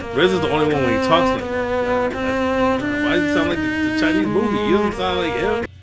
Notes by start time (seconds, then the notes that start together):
0.00 A#3
0.71 C4
1.39 B3
2.14 C4
2.80 D4
3.54 D#4
4.24 G#3
4.92 A#3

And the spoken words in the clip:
RZA's the only one when he talks like, oh, nah, that's nah. Why does he sound like the, the Chinese movie? He doesn't sound like him.